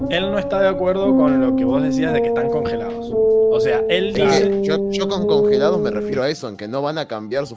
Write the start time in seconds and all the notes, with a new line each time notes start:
0.00 C#4
1.03 C4
2.06 A#3
3.10 A3
4.16 G3
5.17 G#3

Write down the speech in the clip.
Él no está de acuerdo con lo que vos decías de que están congelados. O sea, él Es dice... yo, yo con congelados me refiero a eso, en que no van a cambiar su